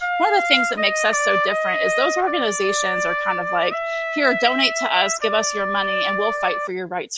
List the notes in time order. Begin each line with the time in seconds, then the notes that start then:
0.00 F5
0.76 D#5
1.12 D5
1.46 D#5
2.26 D5
3.70 E5
5.20 D5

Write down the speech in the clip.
One of the things that makes us so different is those organizations are kind of like, here, donate to us, give us your money, and we'll fight for your rights